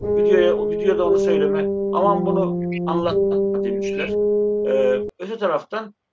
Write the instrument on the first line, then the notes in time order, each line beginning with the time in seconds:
tuba
0.01 G#3
1.03 G3
2.02 F3
3.09 G3
4.05 G#3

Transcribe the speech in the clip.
Videoya, videoda onu söyleme. Aman bunu anlatma demişler. E, öte taraftan